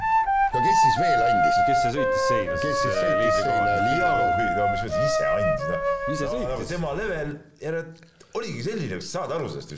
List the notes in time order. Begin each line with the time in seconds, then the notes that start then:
0.00 A5
0.25 G5
0.51 A5
0.95 F5
1.95 C5
2.45 C#5
2.93 D#5
3.41 F5
4.88 D#5
5.58 C#5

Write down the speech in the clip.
no kes siis veel andis? kes see sõitis seina? kes siis äh, sõitis seina? no mis mõttes ise andis, noh. ise sõitis. tema level järelikult oligi selline, kas saad aru sellest?